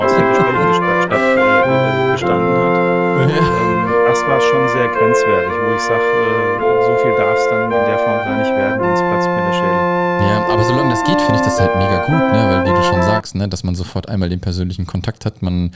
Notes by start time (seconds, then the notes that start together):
0.00 C4 E4 G4 C5
0.53 F3 F4 A4
0.81 B4 D5
1.10 C4 G4 C5 E5
1.36 F4 F5
1.62 C3 E4 G5
1.91 G4
2.20 F3 C4 A4 F5
3.31 F4 C5
3.81 A#3 A#4 D5
4.94 A3 C5
5.48 A#3 A#4 D5
6.59 A3 C5 F5
7.68 A#3 D5 G5
8.26 C4 E4 C5
8.78 F3 F4 A5
10.47 F4
10.75 E4
11.01 D4 D5
11.26 C4
11.57 A#3 G5
12.10 C4 E4 C5
12.65 F3 F4 A5
12.95 E4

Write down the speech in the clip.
aus den Gesprächen statt, äh, bestanden hat. Ja. Ähm, das war schon sehr grenzwertig, wo ich sage, äh, so viel darf es dann in der Form gar nicht werden, sonst platzt mir der Schädel. Ja, aber solange das geht, finde ich das halt mega gut, ne? Weil wie du schon sagst, ne, dass man sofort einmal den persönlichen Kontakt hat, man